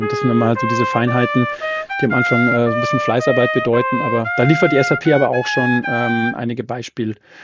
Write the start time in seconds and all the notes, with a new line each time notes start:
0.00 G#4
0.55 C5
1.06 D5
1.60 D#5
1.88 G5
2.09 F5
2.65 D5
3.19 D#5
3.72 C5
4.24 F5
5.03 F#5
5.32 G#5
5.82 G5